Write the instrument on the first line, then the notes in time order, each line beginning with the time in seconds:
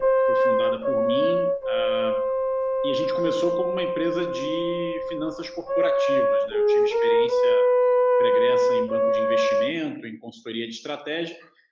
horn
0.00 C5
0.81 C#5
1.61 C5
5.66 C#5
6.50 G#4
6.91 A#4
7.28 B4
8.88 C#5